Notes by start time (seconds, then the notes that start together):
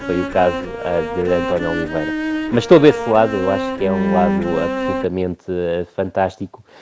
0.00 C#4
0.32 C4
0.63 A#3
1.25 C4
1.58 D4
1.87 D#4
2.55 A#3
3.15 C4
3.79 G3
4.43 C4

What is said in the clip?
foi o caso de António Oliveira. Mas todo esse lado eu acho que é um lado absolutamente eh, fantástico